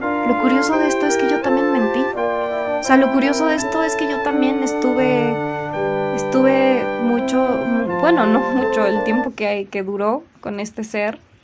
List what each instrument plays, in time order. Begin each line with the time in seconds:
0.00 tuba D4, trombone F4, horn A#4, trumpet F5
0.37 horn A4
0.71 tuba E4, horn G4, trombone C5, trumpet G5
1.07 trombone A#4
1.40 tuba F4, trombone A4, horn C5, trumpet A5
1.79 trombone G4
2.13 tuba A#3, trombone F4, horn D5, trumpet G5
2.50 trombone E4
2.66 trombone D4
2.83 tuba C4, trombone E4, horn C5
3.21 horn A#4
3.57 tuba C#4, horn A4, trumpet A5
4.28 tuba D4, trombone D4, trumpet F#5
4.98 tuba D3
5.71 tuba G3, horn B4, trumpet G5
7.15 tuba C4, trombone E4, horn C5
7.86 tuba F3, trombone F4, trumpet A5
8.21 tuba G3
8.55 tuba A3, trombone C4
8.93 tuba A#3, trombone D4